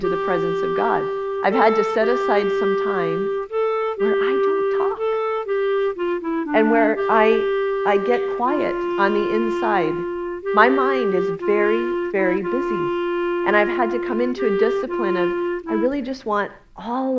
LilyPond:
\new Staff \with { instrumentName = "clarinet" } { \time 4/4 \tempo 4 = 121 g'2. a'4 | g'2. a'4 | g'2 a'4 g'4 | f'8 e'8 d'4 g'2~ |
g'4 f'2.~ | f'4 g'2 f'4~ | f'8 e'8 f'2.~ | f'4 g'4 f'4. e'8 | }